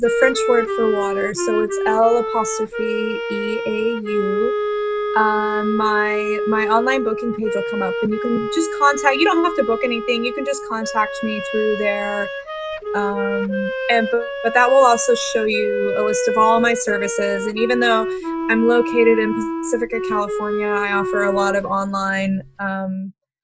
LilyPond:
\new Staff \with { instrumentName = "clarinet" } { \time 4/4 \tempo 4 = 89 ais'8 a'8 g'4 f'8 g'8 a'4 | ais'2 gis'2~ | gis'2. ais'4 | gis'1 |
cis''2~ cis''8 dis''8 gis'8 ais'8 | c''4 cis''2 b'4~ | b'4 ais'4 fis'4 e'4~ | e'4. fis'8 gis'4 fis'4 | }